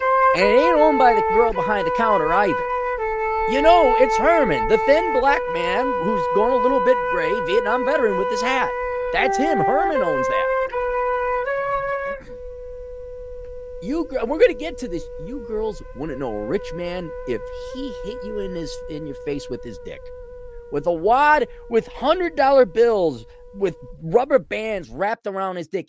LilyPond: \new Staff \with { instrumentName = "flute" } { \time 4/4 \tempo 4 = 80 c''8 b'8 a'4 b'2 | a'2. b'4~ | b'1~ | b'16 g'4 c''4 b'4 cis''8.~ |
cis''16 b'2.~ b'8.~ | b'1~ | b'1~ | b'1 | }